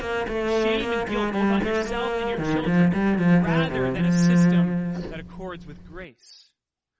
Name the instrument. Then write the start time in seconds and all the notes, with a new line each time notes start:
cello
0.00 A#3
0.28 A3
0.80 A#3
1.08 G#3
1.33 G3
1.64 A3
1.86 A#3
2.38 D#3
2.65 F3
2.93 G3
3.18 F3
3.45 E3
3.69 C3
3.97 F3